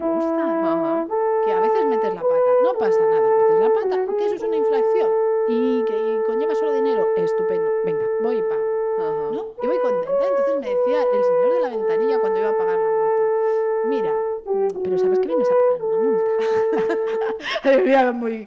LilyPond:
\new Staff \with { instrumentName = "horn" } { \time 4/4 \tempo 4 = 110 e'2 a'2 | b'4 a'2 fis'8 gis'8 | a'1~ | a'1~ |
a'4. b'4 cis''4 b'8~ | b'4. a'2~ a'8~ | a'2~ a'8 g'8 fis'4 | b'4 a'2. | }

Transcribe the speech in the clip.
gustan Ajá. que a veces metes la pata. No pasa nada, metes la pata, que eso es una infracción y que y conlleva solo dinero, estupendo. Venga, voy y pago. Ajá. ¿No? Y voy contenta. Entonces me decía el señor de la ventanilla cuando iba a pagar la multa, mira, pero sabes que vienes a pagar una multa. me muy